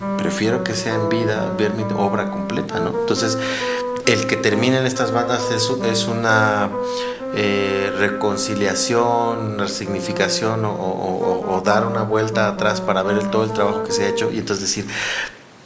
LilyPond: \new Staff \with { instrumentName = "bassoon" } { \time 4/4 \tempo 4 = 134 g4 fis4 e4 fis4 | g2 a8 ais8 c'4 | b4 c'4 c4 c'4 | b4 g4 c'4 b4 |
c'1~ | c'2 f2~ | f4 ais8 gis8 g4 a8 g8 | fis4 g4 a4 ais4 | }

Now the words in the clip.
prefiero que sea en vida ver mi obra completa, ¿no? Entonces, el que terminen estas bandas es, es una eh, reconciliación, resignificación o, o, dar una vuelta atrás para ver el, todo el trabajo que se ha hecho y entonces decir,